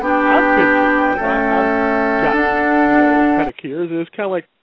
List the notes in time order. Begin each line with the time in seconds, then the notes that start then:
0.00 B3 D4 G4 G5
1.16 A3 C#4 A4
2.32 D4 F#5